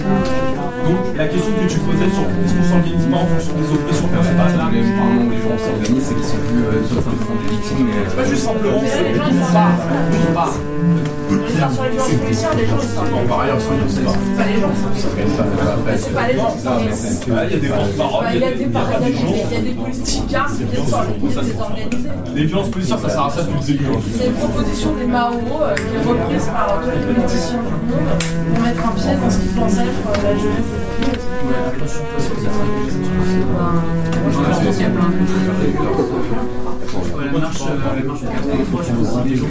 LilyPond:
\new Staff \with { instrumentName = "cello" } { \time 4/4 \tempo 4 = 52 c'8 b8 a8 g8 f8 e8 d8 f8 | g8 a8 d4 gis4 a4 | f8 e8 d4 a4 ais8 a8 | g4 d4 a2~ |
a1~ | a4 gis4 a4 b4 | e4 fis4 gis8 ais8 b8 ais8 | gis8 fis8 e4 fis4 b,4 | }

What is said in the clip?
Et donc, la question que tu posais sur est-ce qu'on s'organise pas en fonction des oppressions, moi, c'est pas ça. du, du moment où les gens s'organisent, c'est qu'ils sont plus euh, simplement des victimes. C'est pas juste simplement, Mais là, les gens, sur les violences policières, les gens sont. Les gens qui. Bah, C'est qui. Ah, Il y a des Bah, qui. Les violences policières, ça sert à ça le début. hein. C'est une proposition des Mao euh, qui est reprise par tous les politiciens du monde pour mettre un pied dans ce qu'ils pensent être euh, la jeunesse des je euh, pense qu'il y a plein de luttes. Ouais, la marche, euh, la marche du 4 moi, je pense que c'est des gens